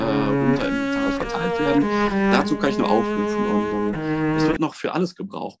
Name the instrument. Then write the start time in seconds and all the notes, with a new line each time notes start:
cello
0.00 C#3
0.60 C#4
1.22 A#3
1.81 G#3
2.10 G3
2.42 G#3
3.94 D#3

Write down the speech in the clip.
runter im Tal verteilt werden. Dazu kann ich nur aufrufen. Und ähm, es wird noch für alles gebraucht.